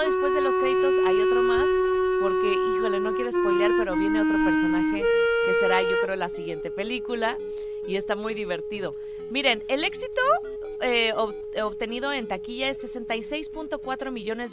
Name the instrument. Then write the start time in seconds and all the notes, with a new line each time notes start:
clarinet
0.00 F#4
3.29 F4
3.88 D#4
4.98 A#4
6.07 G#4